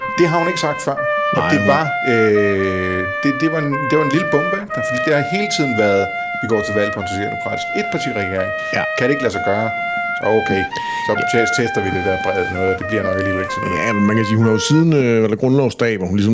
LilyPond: \new Staff \with { instrumentName = "trumpet" } { \time 4/4 \tempo 4 = 129 c''2 d''4 dis''4 | f''4 dis''8 d''2~ d''8 | c''4 d''4 dis''4 f''4~ | f''2 dis''4 f''4~ |
f''2 dis''2 | f''2 g''4 ais''4 | f''4 g''2 f''8 dis''8 | d''4 c''2 ais'4 | }